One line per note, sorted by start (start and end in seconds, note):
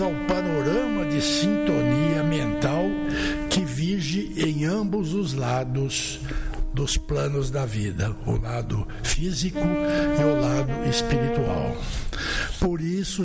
0.00 3.73 D4
3.73 9.50 D#4
9.54 10.67 D4
10.67 11.82 A#3